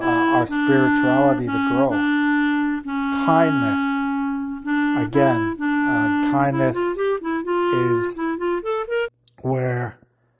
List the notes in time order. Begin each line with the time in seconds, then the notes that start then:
0.00 E4
0.47 D4
1.44 C#4
1.88 D4
2.84 C#4
4.62 D4
5.10 E4
5.56 D4
6.49 E4
6.72 F4
6.95 G4
7.20 E4
7.43 F4
8.14 E4
8.38 F4
8.62 A4
8.87 A#4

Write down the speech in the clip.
our spirituality to grow. Kindness. Again, uh, kindness is where